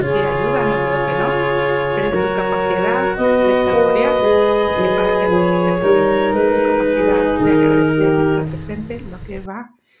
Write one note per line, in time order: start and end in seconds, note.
0.00 2.11 C#3
0.00 2.12 F4
0.00 2.11 G#4
0.00 3.16 C#5
2.11 3.17 F#3
2.11 4.24 F#4
2.11 3.16 A#4
3.16 3.70 B3
3.16 5.79 B4
3.16 5.27 D#5
3.72 4.20 A#3
4.20 4.72 G#3
4.20 5.82 G#4
4.77 5.28 F#3
5.28 5.80 F3
5.28 6.33 C#5
5.79 6.33 G3
5.79 8.45 D#4
5.79 6.84 A#4
6.33 7.38 G#3
6.33 7.38 B4
6.89 7.93 G#4
7.39 8.45 D#3
7.39 8.46 A#4
7.93 8.45 G4